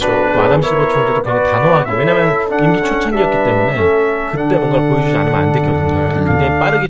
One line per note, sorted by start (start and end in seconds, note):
0.00 1.86 B3
0.00 0.62 D4
0.00 0.30 F#4
0.00 0.61 B4
0.33 0.62 G#4
0.61 1.24 E4
0.61 1.24 A#4
0.61 1.24 C#5
1.24 1.88 F#4
1.24 1.87 B4
1.24 1.84 D5
1.84 2.50 C#4
1.84 2.49 E4
1.84 3.13 A4
1.84 2.47 E5
2.49 2.80 D4
2.49 3.10 D4
2.49 3.11 F#5
2.81 3.13 C#4
3.10 3.73 G3
3.10 3.74 D4
3.10 3.74 B4
3.10 4.36 E5
3.74 4.36 A3
3.74 4.35 C#4
3.74 6.86 A4
4.35 6.86 D3
4.35 6.85 D4
4.35 6.24 F#5
6.25 6.86 F5